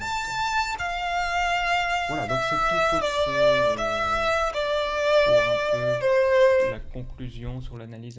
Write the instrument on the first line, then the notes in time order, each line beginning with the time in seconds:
violin
0.00 A5
0.78 F5
2.28 E5
3.01 D5
3.77 E5
4.53 D5
6.00 C5